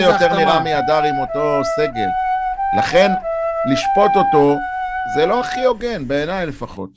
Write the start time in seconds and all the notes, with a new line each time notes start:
0.00 G5
0.63 F#5
1.27 E5
1.91 F#5
2.56 G5
2.89 F#5
3.21 E5
3.81 G5
4.46 F#5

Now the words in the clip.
יותר. מרמי אדר עם אותו סגל. לכן, לשפוט אותו, זה לא הכי הוגן, בעיניי לפחות.